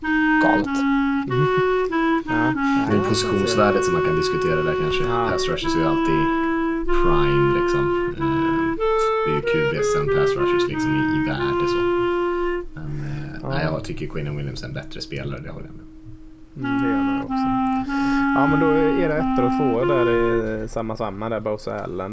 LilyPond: \new Staff \with { instrumentName = "clarinet" } { \time 4/4 \tempo 4 = 94 dis'4 cis'4 fis'4 e'8 dis'8 | cis'8 fis'2.~ fis'8~ | fis'8. e'2 f'4~ f'16~ | f'8. e'4 a'4 ais'8 gis'8 g'16~ |
g'16 f'8 dis'4 f'2 dis'16~ | dis'1~ | dis'2 cis'4 c'4 | cis'2 c'4 f'4 | }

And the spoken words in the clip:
galet. Mm. Ja, det är positionsvärdet som man kan diskutera där kanske. Ja. Pass rushers är ju alltid prime liksom. Det är ju QBs sen pass rushers liksom i, i värde så. Men eh, ja. nej, jag tycker Quinn Williams är en bättre spelare, det håller jag med mm, Det gör nog jag också. Ja men då är det ettor och tvåor där är samma samma där Bosa Allen.